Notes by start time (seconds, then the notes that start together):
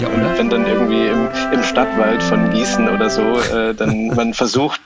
0.00 C4 E4 C5 E5
0.22 F4
0.43 G3 G4 B4 D5
0.86 C3 C5 E5
1.30 C4 G4
1.51 B3
1.72 A3 A4
1.92 G3
2.14 F3 D5
2.57 G3 B3 G4
3.01 C3 G3 E5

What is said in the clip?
Ja, oder? Und wenn dann irgendwie im, im Stadtwald von Gießen oder so äh, dann man versucht